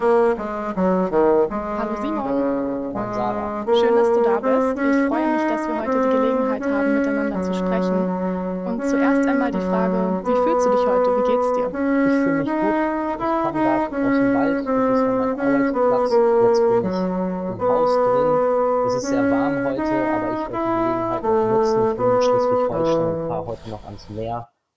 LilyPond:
\new Staff \with { instrumentName = "bassoon" } { \time 4/4 \tempo 4 = 82 ais8 gis8 fis8 dis8 gis4 cis4 | gis4 ais4 c'8 cis'8 dis'4 | c'4 cis'4 fis2 | cis'4 fis4 b2 |
cis'4 dis'4 e'8 dis'8 cis'4 | c'4 cis'8 b8 ais4 fis4 | b2 cis'4 dis'4 | e'4 a4 b4 e4 | }